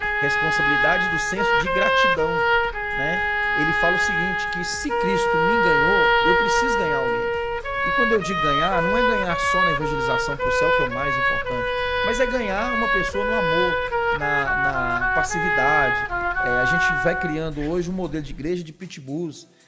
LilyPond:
\new Staff \with { instrumentName = "oboe" } { \time 4/4 \tempo 4 = 110 gis'2~ gis'8 ais'8 c''4 | ais'4 gis'2.~ | gis'4 ais'2.~ | ais'2 cis''4 dis''4 |
b'4 cis''4 ais'4 b'4 | cis''4 b'2 cis''4 | b'4. ais'8 gis'8 fis'8 f'8 fis'8 | gis'4. f'8 fis'2 | }